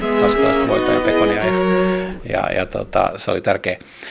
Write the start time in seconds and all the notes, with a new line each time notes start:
0.00 G#3 B3 G#4 E5
0.35 A#3 C#4
0.67 B3 D#4 F#4 D#5
1.02 E4 G#4
1.39 F#3 F#4 A#4 C#5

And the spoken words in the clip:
tanskalaista voita ja pekonia, ja, ja, ja tota, se oli tärkeä.